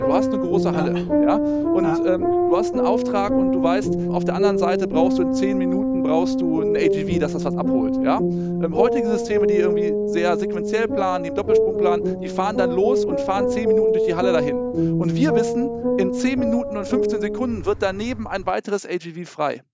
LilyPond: \new Staff \with { instrumentName = "tuba" } { \time 4/4 \tempo 4 = 110 c'4 f4 d'4 e'4 | f'4 b4 c'4 f4 | g4 c'2. | gis8 g8 f4 c'4 f4 |
ais4 gis2. | cis'4 a8 gis8 fis4 b8 gis8 | cis'8 b8 a4 b4 e4 | ais4 b4 cis'4 gis4 | }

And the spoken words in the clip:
Du hast eine große Halle, ja, ja und ja. Ähm, du hast einen Auftrag und du weißt, auf der anderen Seite brauchst du in zehn Minuten brauchst du ein AG AGV, dass das was abholt. Ja? Ähm, heutige Systeme, die irgendwie sehr sequenziell planen, die im Doppelsprung planen, die fahren dann los und fahren 10 Minuten durch die Halle dahin. Und wir wissen, in 10 Minuten und 15 Sekunden wird daneben ein weiteres AGV frei.